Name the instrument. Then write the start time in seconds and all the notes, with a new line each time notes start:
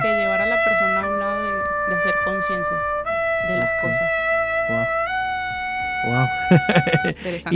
trumpet
0.00 E5
1.02 D5
3.05 E5
5.06 F#5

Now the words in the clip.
que llevar a la persona a un lado de, de hacer conciencia de las cosas. Wow. Wow. Interesante.